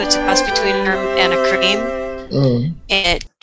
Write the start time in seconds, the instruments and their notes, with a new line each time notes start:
0.00 cello B3, viola D4, violin D5 G5
0.26 violin C5
0.48 cello A3, viola G4, violin B4
0.70 cello G3
0.90 cello C4, violin C5 E5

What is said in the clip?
It's a cross between a and a cream. Mm. It